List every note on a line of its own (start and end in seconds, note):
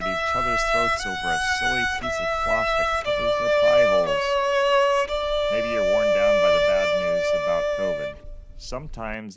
0.00 0.98 E5
0.98 2.00 F#5
2.02 3.04 E5
3.05 4.06 D5
4.06 5.08 C#5
5.08 8.13 D5